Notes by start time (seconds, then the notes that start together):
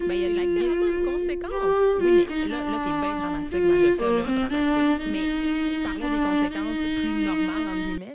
0.00 F4
1.50 G4
2.00 F4
2.29 D#4
2.49 D4
3.52 F4
3.99 A#3
4.25 C4
4.50 D4
4.99 D#4
6.01 D4
6.50 D#4